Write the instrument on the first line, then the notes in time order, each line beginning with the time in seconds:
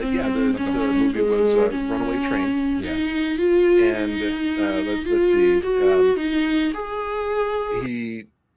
viola
0.00 C4
0.57 C#4
1.14 G#3
1.71 C#4
2.83 D#4
3.37 F4
3.93 D#4
5.05 F4
5.63 F#4
6.16 D#4
6.73 G#4